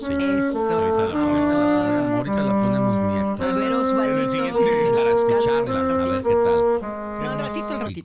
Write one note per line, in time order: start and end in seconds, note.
0.00 0.52 C#4
0.52 1.09 A3
1.12 2.25 D4
2.25 3.37 G3
3.37 4.50 C4
4.53 5.66 A#3
5.66 6.22 C4
6.23 6.79 A#3
6.81 7.89 G#3